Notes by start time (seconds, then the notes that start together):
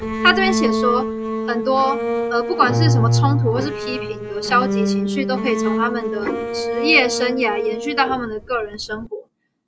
0.00 A3
1.80 A#3
2.67 A#2
3.59 G#3
4.48 G3
5.36 A3
6.27 A#3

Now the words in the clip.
他这边写说，很多呃，不管是什么冲突或是批评的消极情绪，都可以从他们的职业生涯延续到他们的个人生活。